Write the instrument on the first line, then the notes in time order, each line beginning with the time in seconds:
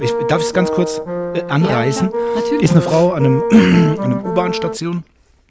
bassoon
0.00 A#3
0.52 D#3
1.05 F3
1.59 A3
2.11 A#3
2.65 F3
3.17 A#3
3.70 A3
3.96 G3
4.22 A3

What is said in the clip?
Ich, darf ich es ganz kurz äh, anreißen. Ja, natürlich. Ist eine Frau an einem, an einem U-Bahn-Station